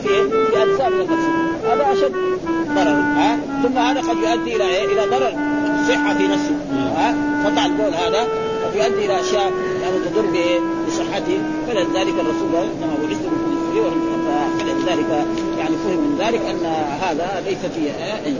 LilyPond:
\new Staff \with { instrumentName = "clarinet" } { \time 4/4 \tempo 4 = 113 g'8 a'8 g'8 fis'8 e'4 a'8 g'8 | fis'8 e'8 d'4. cis'8 d'8 e'8~ | e'8 fis'8 g'4 d'2~ | d'8 cis'8 d'2 a'4~ |
a'8 g'8 fis'2 e'4~ | e'4 dis'4 e'2 | dis'4 e'2.~ | e'1 | }